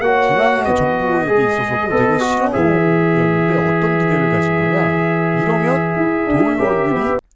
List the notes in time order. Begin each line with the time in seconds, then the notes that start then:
0.00 A#3 F#4 C#5 F#5
0.64 B3 B4 D#5
1.27 G#3 G#4
1.90 B3 A4
2.20 F#4
2.51 E3 G#4 E5
5.96 E4
6.26 D4
6.58 C#4 G4 A#4
6.90 B3 B4